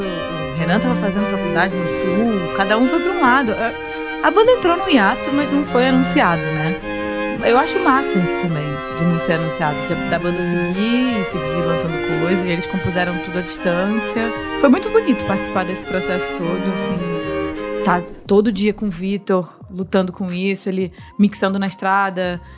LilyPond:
<<
  \new Staff \with { instrumentName = "violin" } { \time 4/4 \tempo 4 = 106 dis''4 d''2 c''4 | dis''4 f''4 g''2 | dis''2 f''4 g''4 | gis''4 g''4 f''4 e''4~ |
e''4 f''4 gis''4 g''8 f''8 | dis''4 f''4 g''2 | gis''4 ais''4 gis''2 | f''4 dis''4 cis''4 c''4 | }
  \new Staff \with { instrumentName = "violin" } { \time 4/4 d''8 c''4. b'4 g'4 | c''4. ais'2~ ais'8 | c''2 cis''2 | c''4 ais'4 gis'8 ais'8 c''4~ |
c''2. cis''4 | c''4 ais'2. | dis''8 cis''16 c''16 cis''8 ais'8 c''2 | gis'4 ais'4 gis'8 g'8 gis'4 | }
  \new Staff \with { instrumentName = "viola" } { \time 4/4 dis'8 g'8 gis'8 d'8 g'8 f'8 dis'4 | g'4 f'4 dis'2 | g'4 gis'2 ais'4 | dis'4 cis'8 dis'8 f'4 g'4~ |
g'4 c'4 f'4 ais'4 | g'4 f'4 dis'2~ | dis'8 gis'4 g'8 dis'2 | cis'4. ais8 dis'2 | }
  \new Staff \with { instrumentName = "cello" } { \time 4/4 c'4 f4 g4 c4 | c'4 d'4 dis'2 | c'8 ais8 gis8 fis8 f4 dis4 | gis4 ais8 c'8 cis'4 c'4~ |
c'4 gis8 g8 f4 ais4 | c'4 d'4 dis'2 | c'8 gis8 dis'4 gis2 | cis'4 g4 dis4 gis4 | }
>>